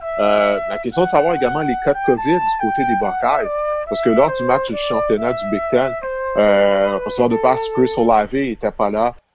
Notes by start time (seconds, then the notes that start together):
0.00 E5
0.91 F#5
1.93 G5
2.16 A5
2.59 G5
3.02 F#5
3.22 E5
3.42 D5
3.86 E5
4.27 C5
4.72 D5
5.16 E5
6.01 C5
6.44 B4
7.28 A4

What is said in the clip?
Euh, la question de savoir également les cas de COVID du côté des Buckeyes. Parce que lors du match du championnat du Big Ten, euh, receveur de passe Chris Olave n'était pas là.